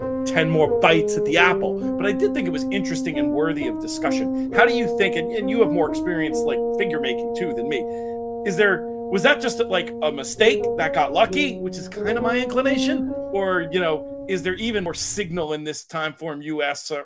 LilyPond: \new Staff \with { instrumentName = "tuba" } { \time 4/4 \tempo 4 = 133 c'4. ais8 gis4 g4 | c'2. d'4 | dis'4 c'4 ais2 | c'8 d'8 dis'4 ais2~ |
ais1~ | ais2. gis8 ais8 | cis'4 fis4. gis16 ais16 b4 | c'4 cis'2. | }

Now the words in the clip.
10 more bites at the apple, but I did think it was interesting and worthy of discussion. How do you think, and, and you have more experience like figure making too than me. Is there was that just like a mistake that got lucky, which is kind of my inclination, or you know, is there even more signal in this Timeform US uh,